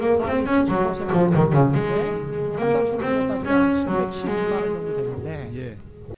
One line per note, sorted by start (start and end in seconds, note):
0.00 0.21 A#3
0.27 0.46 C4
0.46 0.67 C#4
0.68 1.10 F#3
1.12 1.34 F3
1.34 1.52 D#3
1.52 1.74 C#3
1.74 2.57 G#3
2.57 3.00 A#3
3.02 3.44 C4
3.44 3.86 C#4
3.86 4.27 F#3
4.27 5.12 G#3